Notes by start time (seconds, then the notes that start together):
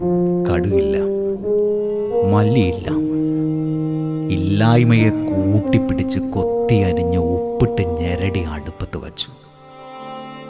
0.00 F3
0.69 G3
1.41 G#3
2.10 A#3
2.86 D#3
4.97 D#4
5.29 D4
5.63 C4
6.34 A#3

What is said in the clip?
കടുവില്ല മല്ലിയില്ല. ഇല്ലായ്മയെ കൂട്ടിപ്പിടിച്ച് കൊത്തി അരിഞ്ഞ് ഉപ്പിട്ട് ഞെരടി അടുപ്പത്ത് വച്ചു.